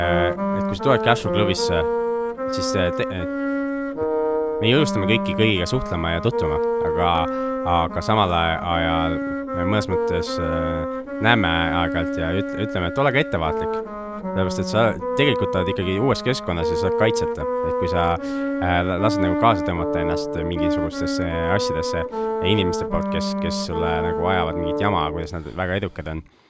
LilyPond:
\new Staff \with { instrumentName = "bassoon" } { \time 4/4 \tempo 4 = 76 f8 g8 a8 f8 ais4 c'4 | cis'4 dis4 g4 gis4 | ais4 c'4 gis4 cis'4 | c'8 ais8 c'4 cis'2~ |
cis'4 a8 gis8 fis4 b4 | gis4 ais4 b4 cis'4 | d'4 d4 d'8 cis'8 b4 | a4 g4 a4 d4 | }